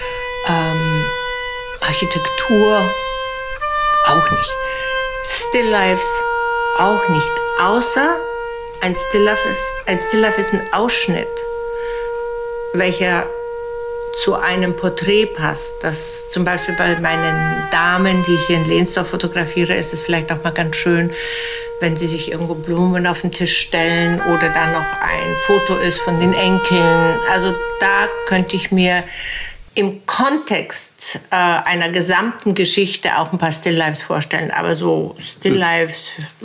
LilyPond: \new Staff \with { instrumentName = "oboe" } { \time 4/4 \tempo 4 = 67 b'2 c''2 | d''4 c''4 ais'2~ | ais'2 c''4 a'4 | ais'1~ |
ais'2~ ais'8 gis'8 g'4 | c''4 ais'2.~ | ais'2~ ais'8 gis'8 g'4 | c''4 ais'2. | }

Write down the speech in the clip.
ähm, Architektur auch nicht. Stilllives auch nicht. Außer ein Stilllife ist, ein, Stilllife ist ein Ausschnitt, welcher zu einem Porträt passt. Das zum Beispiel bei meinen Damen, die ich in Lehnsdorf fotografiere, ist es vielleicht auch mal ganz schön, wenn sie sich irgendwo Blumen auf den Tisch stellen oder dann noch ein Foto ist von den Enkeln. Also da könnte ich mir im Kontext äh, einer gesamten Geschichte auch ein paar Still-Lives vorstellen, aber so Still-Lives